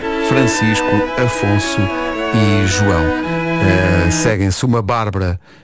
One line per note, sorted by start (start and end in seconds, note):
0.00 0.52 C#4
0.00 0.55 E4
0.00 0.52 A4
0.00 1.06 A5
0.52 1.08 B3
0.52 1.06 D#4
0.52 1.60 B4
1.06 1.33 E4
1.06 2.70 E4
1.06 2.15 G#5
1.33 1.60 D#4
1.60 1.90 C#4
1.60 2.68 C#5
1.90 2.13 B3
2.13 2.67 A3
2.13 3.22 F#5
2.69 3.24 B3
2.69 3.24 D#4
2.69 4.31 B4
3.22 4.32 E3
3.22 3.77 E4
3.22 4.30 G#5
3.77 4.31 D#4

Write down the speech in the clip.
Francisco, Afonso e João. Uh, Seguem-se uma Bárbara